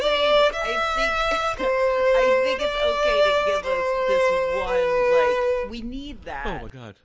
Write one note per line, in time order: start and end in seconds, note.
0.00 0.52 D5
0.52 1.56 E5
1.58 2.59 C5
2.59 3.62 D5
3.63 4.66 C5
4.66 5.69 B4